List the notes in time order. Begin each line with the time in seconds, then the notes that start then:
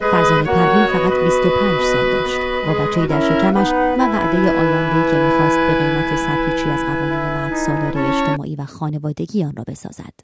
0.00 G#3 G#4 B4 D#5
0.44 A#3 F#4 C#5 F#5
0.87 B3 D#5
1.10 B4
1.75 B2
2.23 B3
2.62 G#3 G#4
2.98 F#4
3.08 C#4 E4 A#4 E5
3.51 B3 D#4 B4 F#5
3.95 E4 G#5
4.41 E3
7.08 E4
7.50 D#4
7.93 C#4 C#5 A5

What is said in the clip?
فرزانه پروین فقط 25 سال داشت. با بچه در شکمش و وعده آینده که می‌خواست به قیمت سرپیچی از قوانین مرد سالار اجتماعی و خانوادگی آن را بسازد.